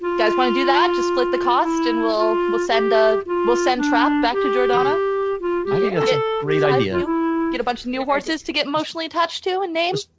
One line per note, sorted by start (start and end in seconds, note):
0.00 1.60 F4
1.60 2.14 E4
2.16 2.69 F4
2.69 3.23 G4
3.25 3.74 F4
3.74 4.29 D4
4.31 5.40 G4
5.40 5.64 F4
5.64 5.91 G4
5.92 6.45 A4
6.45 6.85 G4
6.91 7.03 F4
7.03 7.57 E4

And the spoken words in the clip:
you guys want to do that? Just split the cost, and we'll we'll send uh we'll send Trap back to Jordana. I think that's Get a great idea. new- Get a bunch of new horses to get emotionally attached to and name.